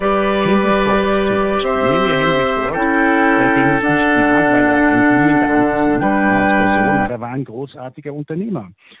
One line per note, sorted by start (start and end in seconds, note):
0.00 1.61 G3
0.00 2.73 G4
0.00 1.64 B4
0.00 1.63 D5
1.61 2.70 C4
1.61 2.71 C5
1.61 2.72 E5
2.71 3.81 C#4
2.71 3.81 E4
2.71 5.99 A4
2.71 3.82 G5
3.81 7.08 D4
3.81 5.45 D4
3.81 5.99 F#5
5.47 6.00 D3
5.99 7.09 G3
5.99 7.09 B4
5.99 7.08 G5